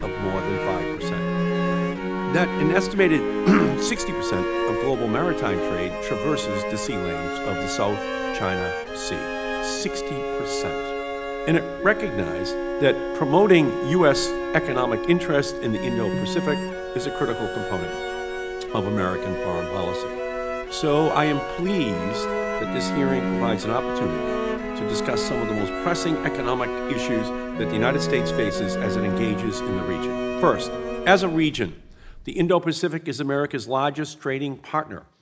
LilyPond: <<
  \new Staff \with { instrumentName = "violin" } { \time 4/4 \tempo 4 = 61 ais'4 cis''4 ais'4 gis'4 | cis''4 dis''2 f''4 | g''4 gis''4 f''2 | gis''1 |
ais''4 fis''2 dis''4~ | dis''8 e''8 fis''4 e''2 | dis''4 e''2 dis''4 | cis''2 dis''2 | }
  \new Staff \with { instrumentName = "violin" } { \time 4/4 fis'4 gis'4 fis'4 dis'4 | ais'4 gis'4 c''4 cis''4~ | cis''4 dis''4 cis''2~ | cis''1~ |
cis''2. b'4~ | b'4 cis''4 b'4 ais'4 | fis'4 gis'4 fis'2 | gis'4 fis'2. | }
  \new Staff \with { instrumentName = "viola" } { \time 4/4 dis'4 cis'2 c'4 | f'4 dis'4 gis'2 | ais'4 gis'2. | f'1 |
fis'1~ | fis'2 gis'4 cis'4 | b2 cis'4 b4~ | b4 ais4 b4 ais4 | }
  \new Staff \with { instrumentName = "cello" } { \time 4/4 dis4 f4 fis4 gis4 | ais4 c'4 gis4 cis'4 | c'8 ais8 c'4 cis'2~ | cis'1 |
fis4 ais2 b4~ | b4 ais4 gis4 fis4 | b8 a8 gis4 ais4 b4 | e4 fis4 b,2 | }
>>